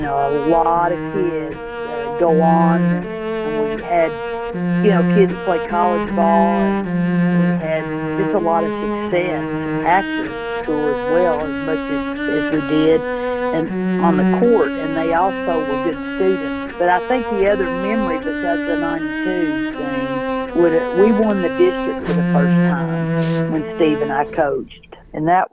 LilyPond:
\new Staff \with { instrumentName = "cello" } { \time 4/4 \tempo 4 = 79 ais4 dis4 ais4 f4 | a4 ais4 f4 ais8 gis8 | g4 f4 dis4 gis4 | dis4 dis'8 ais8 b4 cis'4 |
d'8 cis'8 b4 fis4 cis'4 | c'4 cis'4 ais4 c'4 | d'4 dis'4 c'4 b4 | c'4 f4 e4 a4 | }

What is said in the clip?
know a lot of kids uh, go on, and and we had you know kids play college ball, and we had just a lot of success after school as well, as much as as we did, and on the court, and they also were good students. But I think the other memory besides the '92 thing would we won the district for the first time when Steve and I coached, and that